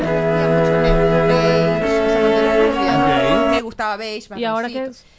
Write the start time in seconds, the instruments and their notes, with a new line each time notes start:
0.00 cello E3 B3, violin G#4, flute E5
1.81 cello A3 C#4, violin A4
2.72 cello A#3, violin C#5, flute F#5
3.16 flute E5